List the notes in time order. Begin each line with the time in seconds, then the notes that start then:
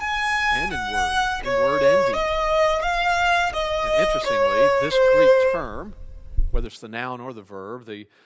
0.00 G#5
0.70 F#5
1.44 C#5
2.13 D#5
2.82 F5
3.53 D#5
4.24 C#5
4.90 C5